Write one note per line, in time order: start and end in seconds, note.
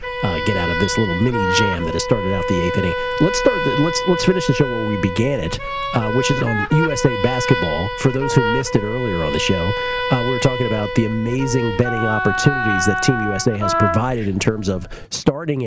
0.02 1.32 B4
1.32 1.76 A#4
1.78 5.58 B4
5.58 6.00 C#5
6.00 6.44 B4
6.45 6.67 G#4
6.70 6.88 A#4
6.88 8.19 B4
8.20 8.64 A#4
8.64 11.38 B4
11.38 11.82 A#4
11.82 13.58 F#4
13.59 14.03 E4